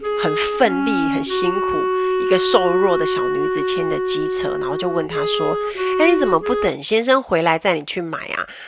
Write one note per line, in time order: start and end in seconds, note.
0.00 0.63 G#4
0.63 1.26 C#4
1.26 5.09 F#4
5.09 5.73 G#4
5.74 6.38 F#4
6.39 6.68 G#4